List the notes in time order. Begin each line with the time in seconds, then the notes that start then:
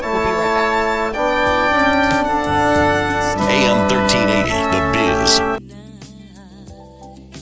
0.00 A3 E4 C#5 A5
1.12 B3 D4 D5 G5
1.70 C#4
2.24 D4 A4 F#5
3.35 G3 B4 E5
4.46 A3 C#4 A4
5.04 G4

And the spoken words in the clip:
We'll be right back. AM 1380, The Biz.